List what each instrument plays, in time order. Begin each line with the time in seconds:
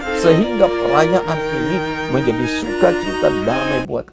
0.00 cello C4, violin A4 F5
0.07 viola D#4
0.22 violin D#5
0.42 cello A#3, viola F4, violin A#4 D5
1.24 cello D#3, viola D#4, violin G5
2.24 cello D#4
2.42 violin G#5
2.63 cello D4, viola F4, violin A#5
3.03 cello D#4, viola F#4, violin D#5
3.44 cello C4, viola D#4, violin G#5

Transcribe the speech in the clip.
sehingga perayaan ini menjadi sukacita damai buat